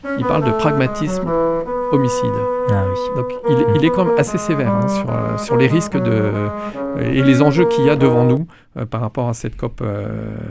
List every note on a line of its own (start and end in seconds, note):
0.03 0.21 C#4
0.21 0.40 B3
0.40 0.82 A3
0.84 1.04 G#3
1.05 1.24 F#3
1.24 1.64 E3
1.64 3.40 B3
3.43 3.83 A#3
3.83 4.03 B3
4.03 4.24 A#3
4.26 4.63 G#3
4.63 5.05 G3
5.06 5.47 G#3
5.47 5.68 A#3
5.68 5.89 G#3
5.92 6.31 F#3
6.31 6.72 G#3
6.72 7.13 C#3
7.16 7.55 C#4
7.55 7.97 A#3
7.98 8.37 D#3